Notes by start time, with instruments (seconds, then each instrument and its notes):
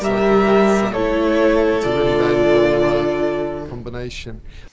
0.00 cello G3, viola G4, violin A#4 E5
0.91 cello A3, viola E4, violin A4 C#5
1.83 cello D3, viola F4, violin D5